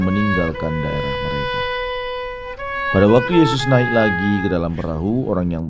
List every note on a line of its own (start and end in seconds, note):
0.00 0.51 C#5
0.53 2.57 B4
2.57 3.06 C#5
3.06 3.31 B4
3.31 3.56 A4
3.58 4.60 G#4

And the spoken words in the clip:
meninggalkan daerah mereka. Pada waktu Yesus naik lagi ke dalam perahu, orang yang